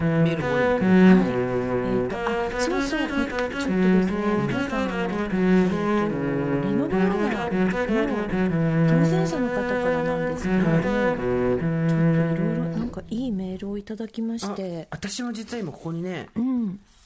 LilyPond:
\new Staff \with { instrumentName = "cello" } { \time 4/4 \tempo 4 = 150 e4 b4 fis4 b,4~ | b,4~ b,16 ais4 b8 cis'8 dis'8 cis'16~ | cis'16 b8 cis'8 fis4 gis4 cis'8 c'16~ | c'16 ais8 gis8 fis4 gis4 cis8.~ |
cis4~ cis16 fis8 gis8 ais8 fis8 b8 a16~ | a16 gis8 fis8 e2 b8.~ | b2 fis8 e8 b4 | b,4 e2. | }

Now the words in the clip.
メール他にもいただいてます。はい。えっ、と、あ、そうそう、こ、ちょっとですね、皆さん、あの、えっ、と、レノボヨガの当選者の方からなんですけれども、ちょっといろいろ、なんかいいメールをいただきましあて、私も実は今ここにね、うん。